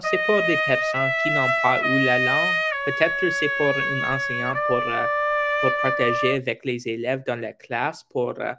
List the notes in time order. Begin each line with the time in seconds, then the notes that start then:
0.02 D#5
0.93 E5
1.82 D#5
2.71 C#5
4.54 D5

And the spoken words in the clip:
C'est pour des personnes qui n'ont pas eu la langue. Peut-être c'est pour un enseignant pour, pour partager avec les élèves dans la classe, pour